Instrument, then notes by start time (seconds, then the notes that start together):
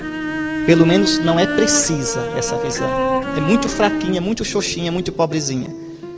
cello
0.00 D#4
1.37 D4
1.84 A#3
2.77 C4
3.23 C#4
3.70 D#4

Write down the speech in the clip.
Pelo menos não é precisa essa visão. É muito fraquinha, muito xoxinha, muito pobrezinha.